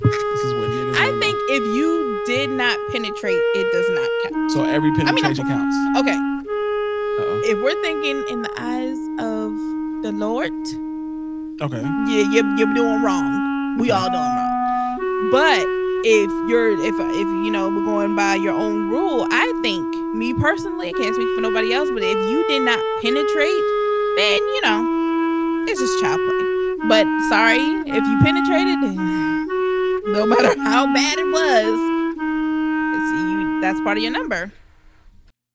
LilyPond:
\new Staff \with { instrumentName = "clarinet" } { \time 4/4 \tempo 4 = 56 gis'2. ais'4 | dis'4 cis'4 gis'2 | dis'2. cis'4~ | cis'4 b4 fis'4 e'4~ |
e'2.~ e'8 fis'8~ | fis'8 a'4 gis'4. e'4 | fis'4 dis'4 cis'4 dis'8 fis'8 | gis'8 cis'8 fis'8 e'8 dis'2 | }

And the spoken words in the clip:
This is what niggas. I wanna know. think if you did not penetrate, it does not count. so. Every penetration counts. Okay, Uh oh. if we're thinking in the eyes of the Lord, Okay. yeah, you're, you're doing wrong. We Okay. all doing wrong. But if you're if if you know we're going by your own rule, I think me personally, I can't speak for nobody else, but if you did not penetrate, then you know it's just child play. But sorry, if you penetrated, then no matter how bad it was, it's you. That's part of your number.